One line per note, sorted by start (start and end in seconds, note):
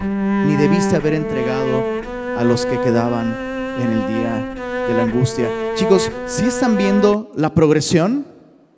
0.00 1.00 G3
1.02 2.03 A3
2.04 3.05 B3
3.05 4.57 C4
4.57 5.08 B3
5.10 6.11 A3
6.11 7.13 B3